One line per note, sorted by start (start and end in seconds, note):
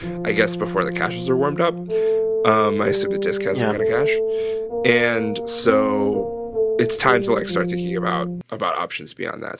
0.02 1.87 F3
1.87 2.80 A3
2.80 3.74 G3
3.76 4.69 A3
4.69 5.63 A#3
5.65 6.12 C4
6.12 6.52 A#3
6.52 6.99 A3
7.04 7.48 G3
7.48 8.41 F3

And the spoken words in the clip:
I guess before the caches are warmed up. Um, I assume the disk has yeah. some kind of cache. And so it's time to like start thinking about about options beyond that.